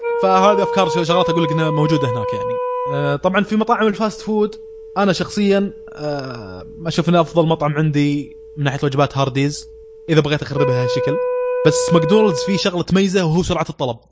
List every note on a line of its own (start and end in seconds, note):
0.00 1.05 A#4
1.06 3.16 B4
3.16 10.53 A4
10.54 12.64 B4